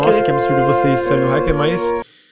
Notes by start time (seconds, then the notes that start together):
0.00 A3 F4 C5 F5
1.02 A#3 C#5
1.55 A#4